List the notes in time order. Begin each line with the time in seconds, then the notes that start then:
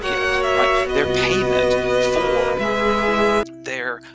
0.00 A#3 F#4 C#5 F#5
0.42 E5
0.85 B3 B4 D#5
2.13 A#3
2.58 G#3 G#4 E5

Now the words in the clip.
get. Right, their payment for their